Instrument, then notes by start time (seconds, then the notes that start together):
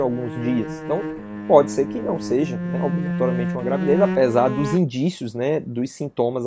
cello
0.00 D#3
1.16 G#2
2.39 F3
3.59 F#3
4.19 G#3